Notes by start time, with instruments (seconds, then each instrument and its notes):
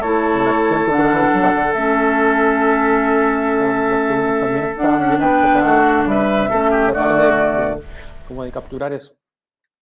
0.00 bassoon A3, clarinet E4, oboe A4, flute C#5
0.87 bassoon D3, clarinet D4, flute F#5
1.12 bassoon E3
1.33 bassoon F#3
1.54 bassoon D3
1.73 bassoon A3, clarinet C#4, flute E5
4.75 bassoon D4, clarinet D4, flute F#5
4.97 bassoon C#4
5.19 bassoon B3, oboe B4, flute G5
5.60 bassoon A3, oboe F#4, flute F#5
6.05 bassoon G3, oboe B4, flute E5
6.50 bassoon A3, clarinet C#4, oboe A4
6.70 oboe G4
6.91 bassoon D3, clarinet A3, oboe F#4, flute D5